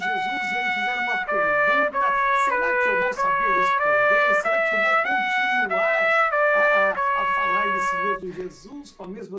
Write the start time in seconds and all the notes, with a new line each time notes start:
0.00 F#5
1.27 D5
1.93 C#5
2.50 B4
3.17 C#5
3.79 D5
4.44 E5
5.04 F#5
5.69 E5
6.31 D5
6.95 C#5